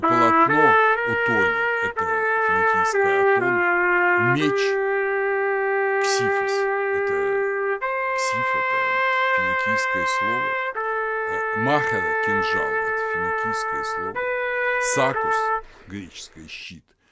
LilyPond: \new Staff \with { instrumentName = "trumpet" } { \time 4/4 \tempo 4 = 123 e'4 a'4 ais'2 | a'2 g'4 f'4~ | f'4 g'2.~ | g'1 |
c''1~ | c''2 a'2~ | a'1~ | a'4 b'2 a'4 | }